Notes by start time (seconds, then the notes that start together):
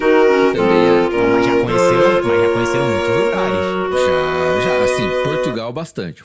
0.00 D#3 D#4 F#4 A#4
0.27 C#4
0.54 F3 C4 F4 A4
1.10 A#2 C#4 A#4
1.66 F3 F4 A4 C5
2.21 A#3 A#4 C#5
3.32 F#3 F#4
3.90 B3 B4 D#5